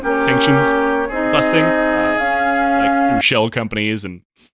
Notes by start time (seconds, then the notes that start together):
0.00 A#3 C#4 G4
0.06 C#5
1.08 C4 D#4 G#4 D#5
2.17 C#4 F5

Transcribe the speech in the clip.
sanctions busting, uh, like through shell companies and